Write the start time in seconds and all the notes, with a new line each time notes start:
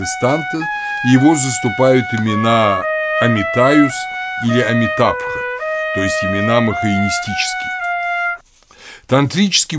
0.00 F#5
0.59 G#5
1.14 F#5
2.26 C#5
2.81 D#5
3.35 E5
3.89 F#5
4.47 D#5
5.03 B4
5.59 D#5
6.69 F5
7.25 F#5
7.81 F5